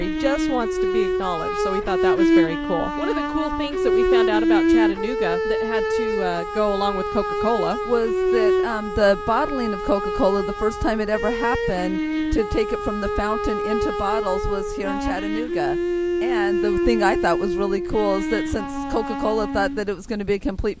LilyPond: \new Staff \with { instrumentName = "viola" } { \time 4/4 \tempo 4 = 97 dis'4 fis'4 gis'4 fis'8 e'8 | d'2 fis'4 e'4 | a'2~ a'16 gis'4.~ gis'16~ | gis'4 fis'4 gis'2~ |
gis'2 ais'4 dis'4 | gis'1 | cis'8 dis'8 f'2.~ | f'4 dis'4 cis'2 | }